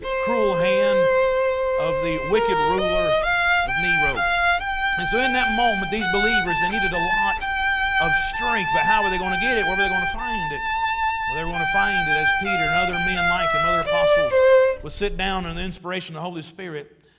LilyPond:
\new Staff \with { instrumentName = "violin" } { \time 4/4 \tempo 4 = 130 c''1~ | c''4 ais'4 dis''4 f''4 | g''4 f''4 g''2~ | g''4 fis''4 a''8 g''8 a''4 |
g''2 a''2 | g''2 a''2~ | a''4 g''2 f''4 | g''8 f''8 e''4 d''4 c''4 | }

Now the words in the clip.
cruel hand of the wicked ruler of Nero. And so, in that moment, these believers they needed a lot of strength, but how were they going to get it? Where were they going to find it? Well, they were going to find it as Peter and other men like him, other apostles, would sit down in the inspiration of the Holy Spirit